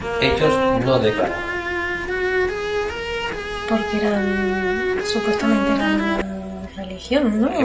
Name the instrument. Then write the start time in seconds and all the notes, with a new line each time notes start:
cello
0.01 A#3
0.39 C4
0.84 C#4
1.04 D#4
1.27 F4
2.08 F#4
2.48 G#4
2.89 A#4
3.32 G#4
4.15 F#4
4.99 G#4
5.40 C#4
5.80 D#4
5.98 E4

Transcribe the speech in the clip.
ellos no declaraban. Porque eran, supuestamente eran una religión, ¿no?